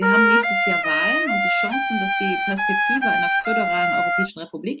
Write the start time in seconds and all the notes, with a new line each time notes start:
0.01 A#4
0.42 F5
0.83 D#5
1.26 F5
1.70 G5
2.56 G#5
3.00 G5
3.44 F5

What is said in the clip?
Wir haben nächstes Jahr Wahlen und die Chancen, dass die Perspektive einer föderalen Europäischen Republik,